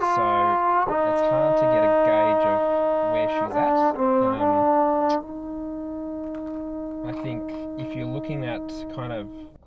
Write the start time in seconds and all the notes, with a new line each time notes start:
0.00 F4
0.89 D#4
3.50 D4
3.95 C4
4.37 D4
5.21 D#4